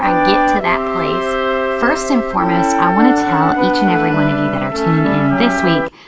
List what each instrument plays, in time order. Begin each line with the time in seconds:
0.00 bassoon B3, clarinet D4, oboe D5, flute G5
0.58 bassoon C4, clarinet G4, oboe C5, flute E5
2.34 bassoon C#4, clarinet E4, oboe A4, flute G5
2.95 bassoon D4, clarinet D4, flute F#5
3.24 bassoon C#4
3.55 bassoon B3, oboe B4
3.85 bassoon A3
4.11 bassoon G3, flute E5
4.70 bassoon A3, clarinet C#4, oboe A4
5.03 bassoon G3
5.29 bassoon F#3, oboe G4
5.61 bassoon E3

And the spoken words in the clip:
I get to that place, first and foremost, I want to tell each and every one of you that are tuning in this week